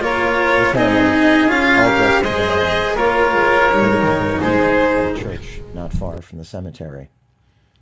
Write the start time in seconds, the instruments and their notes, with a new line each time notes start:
0.00 double bass A#3, cello F4, oboe A#4, violin C#5
0.74 double bass C4, cello D#4, oboe G#4, violin D#5
1.47 double bass C#4, cello F4, violin F5
1.85 cello G4, oboe A#4
2.22 double bass G#3, cello G#4, oboe C5, violin D#5
2.95 double bass A#3, cello F4, oboe A#4, violin C#5
3.33 double bass G#3
3.70 double bass G3, cello D#4
4.02 double bass D#3
4.40 double bass G#3, oboe G#4, violin C5